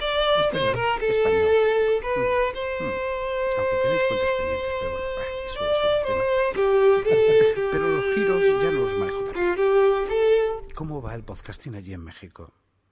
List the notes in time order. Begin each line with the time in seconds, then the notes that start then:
0.00 D5
0.53 C5
0.74 A#4
1.00 A4
2.02 B4
2.54 C5
5.55 D5
6.04 C5
6.55 G4
7.05 A4
7.55 G4
9.35 F4
9.56 G4
10.09 A4